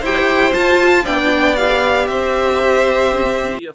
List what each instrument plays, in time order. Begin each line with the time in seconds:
0.00 cello E4, viola G4, violin C5 G5
0.52 viola F4, cello F4, violin A5
1.04 cello B3, viola D4, violin D5 G5
1.56 viola G4, violin F5
2.07 cello C4, violin C5 E5